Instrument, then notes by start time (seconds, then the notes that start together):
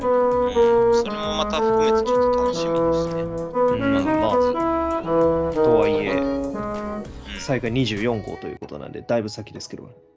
bassoon
0.00 B3
0.53 A#3
1.05 G#3
1.54 A3
2.03 B3
2.52 E3
3.52 B3
3.77 C#4
4.04 D#4
4.28 B3
4.53 E4
5.03 E3
5.53 D#3
6.04 C#3
6.52 G#3